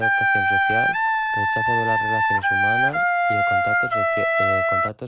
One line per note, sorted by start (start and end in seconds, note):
0.00 0.93 G5
0.93 2.41 A5
2.42 2.91 G5
2.92 3.90 F5
3.90 4.89 E5